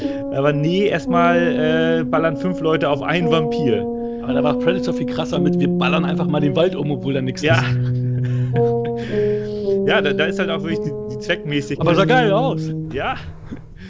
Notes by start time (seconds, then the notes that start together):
0.00 C#4
1.05 B3
2.12 C#4
3.19 A#3
4.27 B3
5.33 F3
6.38 F#3
7.49 B2
8.53 A#3
9.10 G#3
9.62 G3
10.68 G#3
11.80 D#3